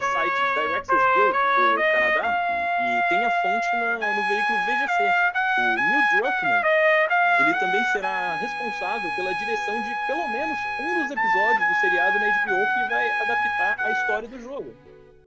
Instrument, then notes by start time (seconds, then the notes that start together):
trumpet
0.00 C#5
0.88 C5
1.32 C#5
1.77 D#5
2.22 F5
4.00 G#5
4.87 F5
5.34 F#5
5.77 G#5
6.23 F#5
6.44 F5
6.63 D#5
7.09 F5
7.52 F#5
8.01 G#5
11.15 A5
11.59 G#5
12.46 F#5
12.89 G#5
13.77 F#5